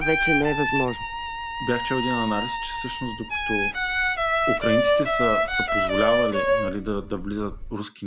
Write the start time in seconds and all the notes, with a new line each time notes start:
0.00 G5
0.43 A5
0.87 A#5
3.29 G#5
3.74 F#5
4.16 E5
4.61 D5
5.05 E5
5.47 F#5
5.67 E5
5.89 D5
6.32 C#5